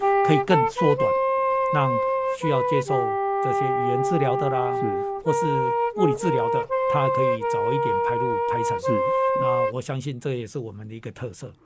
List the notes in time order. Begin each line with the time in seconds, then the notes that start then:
0.00 G4
0.47 A4
0.75 B4
0.96 C5
2.39 B4
2.84 G4
5.24 A#4
5.92 G#4
6.18 A#4
6.68 C5
7.38 A#4
8.81 C5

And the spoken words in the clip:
可以更缩短，让需要接受这些语言治疗的啦，是。或是物理治疗的，他可以早一点排入排程。是。那我相信这也是我们的一个特色。